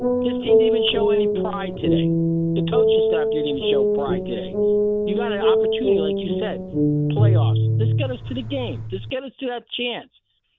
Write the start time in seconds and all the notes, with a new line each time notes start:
0.00 B3
0.46 A3
0.94 G#3
1.34 F#3
1.83 E3
2.70 A3
3.60 G#3
4.07 F#3
4.52 G#3
5.41 A3
5.83 G3
6.28 F#3
6.72 D3
7.17 A2